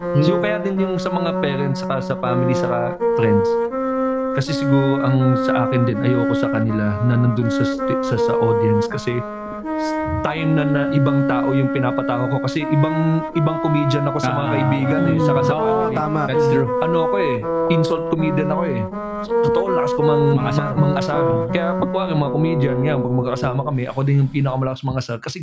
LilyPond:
\new Staff \with { instrumentName = "bassoon" } { \time 4/4 \tempo 4 = 81 f4 fis2 f4 | ais4 c'4 cis'4 c'4 | cis'4 gis4 cis'8 c'8 ais4 | gis4 dis'4 cis'2~ |
cis'4 dis'4 e'4. dis'8 | cis'8 b8 a8 gis8 ais8 b4 e8~ | e8 fis4 gis8 ais8 b8 ais8 gis8 | fis8 e8 fis4 b,2 | }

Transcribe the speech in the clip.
Hmm. Siguro kaya din yung sa mga parents saka sa family saka friends. Kasi siguro ang sa akin din ayoko sa kanila na nandun sa sa, sa audience kasi time na, na ibang tao yung pinapatao ko kasi ibang ibang comedian ako sa mga Ah. kaibigan eh saka sa Oo, family. tama. That's true. Ano ako eh, insult comedian ako eh. So, totoo lakas ko mang Mangasar. mang, mangasar. Ah. Kaya pag kuwari mga comedian ngayon, pag magkakasama kami, ako din yung pinakamalakas mangasar kasi